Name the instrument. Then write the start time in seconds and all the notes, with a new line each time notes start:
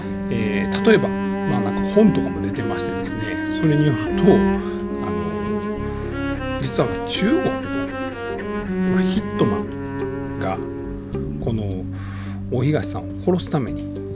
cello
0.00 G3
2.55 A#3
3.08 D#4
4.10 G3
4.59 G#3
6.12 C#4
6.37 C4
6.64 A#3
7.16 C4
7.63 C#4
7.90 C4
8.12 A#3
8.41 G#3
8.66 F#3
9.18 G#3
9.66 C#3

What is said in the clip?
えー、例えばまあなんか本とかも出てましてですねそれによるとあの実は中国の、まあ、ヒットマンがこの大東さんを殺すために